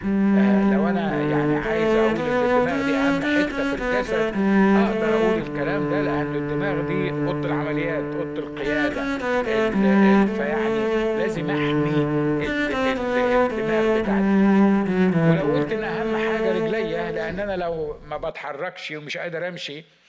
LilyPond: \new Staff \with { instrumentName = "cello" } { \time 4/4 \tempo 4 = 111 g2 d4 a4 | b4 cis'4 d'8 cis'8 b8 a8 | g4 a4 d2~ | d1 |
d'8 cis'8 b8 a8 g4 a4~ | a4 d2 d'8 c'8 | b4 a4 g4. fis8 | e8 d8 a2. | }